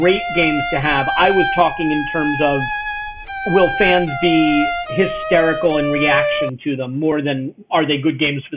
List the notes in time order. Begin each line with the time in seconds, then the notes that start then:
0.00 F5
0.83 G5
1.64 G#5
3.27 G5
4.07 F5
4.86 D#5
5.70 D5